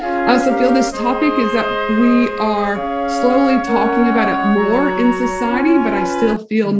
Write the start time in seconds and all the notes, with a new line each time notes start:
0.00 C#4 F4 G#4 F5
0.45 G4 A#4
0.91 G#3 G#4 C5 D#5
2.73 C#4 C#5 F5
3.64 A#3 C#4 F#5
4.09 G#3
4.55 F#3 F#4 A#5
5.42 C#4
5.48 F4 G#5
5.91 B4